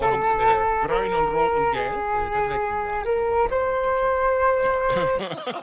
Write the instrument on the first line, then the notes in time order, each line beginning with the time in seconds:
flute
0.01 A4
0.88 A#4
1.74 G#4
3.04 A#4
3.50 C5